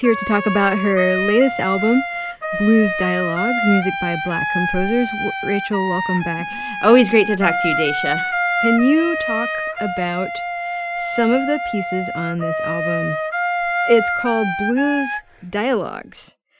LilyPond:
\new Staff \with { instrumentName = "trumpet" } { \time 4/4 \tempo 4 = 126 cis''2 dis''4 f''4~ | f''4 dis''2 f''4 | g''4 gis''4 g''2 | ais''4 gis''2~ gis''8 f''8~ |
f''8 fis''4 f''4 dis''4.~ | dis''8 f''2.~ f''8~ | f''2 dis''2 | f''2 g''4 gis''4 | }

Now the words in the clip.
here to talk about her latest album, Blues Dialogues, music by black composers. W- Rachel, welcome back. Always great to talk to you, Dacia. Can you talk about some of the pieces on this album? It's called Blues Dialogues.